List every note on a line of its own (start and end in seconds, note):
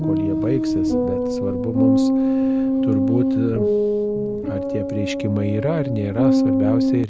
0.00 0.88 D#4
0.89 1.74 B3
1.74 3.51 C4
3.54 4.42 G#3
4.42 6.16 C#4
6.16 7.04 C4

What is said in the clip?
kol jie baigsis, bet svarbu mums turbūt ar tie prieškimai yra ar nėra, svarbiausiai